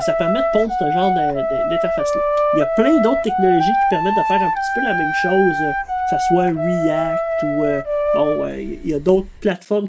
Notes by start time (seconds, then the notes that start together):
0.00 E5
0.67 F#5
1.34 E5
1.98 D5
2.59 E5
3.26 F#5
3.58 G5
3.91 A5
4.55 G5
5.85 F#5
6.55 E5
7.84 D5